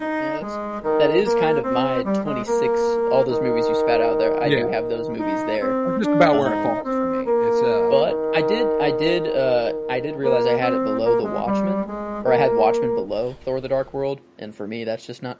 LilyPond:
\new Staff \with { instrumentName = "bassoon" } { \time 4/4 \tempo 4 = 147 dis'4 gis4 dis4 ais4 | c'4 g8 gis8 ais2 | dis1~ | dis8. dis'4 c'4 d'4 dis'16~ |
dis'8. c'4 ais2 dis16~ | dis1~ | dis4 ais4 c'4 ais8 gis8 | g4 gis4 ais2 | }